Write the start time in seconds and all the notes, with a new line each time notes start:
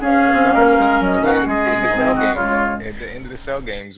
0.00 C#4 G#4 F5
0.33 C4
0.54 A#3 A#4
0.79 G#3
1.00 F#3 D#5
1.21 D#3 F#4 F5
1.33 F#5
1.46 G#3 G#4 D#5
1.88 G#2 C4
2.15 F#4
2.33 C#3 G#3 F4 C#5